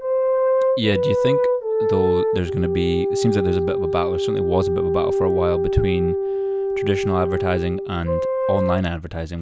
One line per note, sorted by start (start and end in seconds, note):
0.00 0.80 C5
0.82 1.61 B4
1.61 2.41 A4
2.44 8.04 G4
8.04 8.81 C5